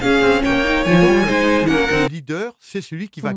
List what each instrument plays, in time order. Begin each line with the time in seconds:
0.00 cello C#4, viola C#4, violin G#4 F5
0.21 cello C4
0.42 cello A#3, violin C#5 G5
0.64 viola D#4
0.84 cello F3, viola F4, violin G#5
1.07 cello G3
1.24 cello G#3, viola D#4, violin C5
1.66 cello A#3, viola C#4, violin A#4 F#5
1.89 cello C4, viola D#4